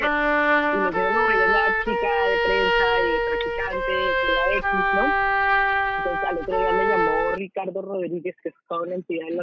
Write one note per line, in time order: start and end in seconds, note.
0.00 0.91 D4
0.93 1.85 A4
1.85 3.70 A#4
3.70 4.62 C5
4.62 6.46 G4
6.50 7.38 A4